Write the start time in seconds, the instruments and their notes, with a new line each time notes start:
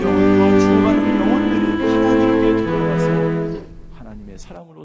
0.00 cello G2, viola B3, violin D4 G4
0.90 cello G#2, violin E4
1.77 cello A2, viola A3, violin C4
2.63 cello E3, viola G#3, violin B3